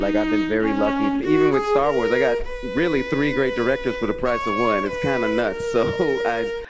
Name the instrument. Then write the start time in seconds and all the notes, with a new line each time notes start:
viola
0.00 D#4
0.61 C#4
1.23 F#4
1.52 G#4
1.83 A#4
2.45 B4
4.26 C#5
4.87 B4
5.44 A#4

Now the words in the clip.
Like I've been very lucky. Even with Star Wars, I got really three great directors for the price of one. It's kind of nuts. So I